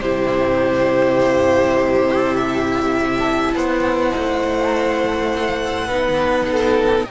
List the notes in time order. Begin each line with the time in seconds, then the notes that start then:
0.00 C3 E4 G4 C5
2.36 E5
3.53 B3 C5 F#5
4.15 A3
5.87 B3 D#4 B4
6.51 A4